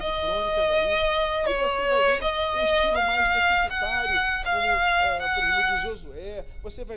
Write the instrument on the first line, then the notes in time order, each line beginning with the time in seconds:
violin
0.00 D#5
1.45 C#5
2.21 D#5
2.95 F5
3.70 F#5
4.45 F5
5.19 F#5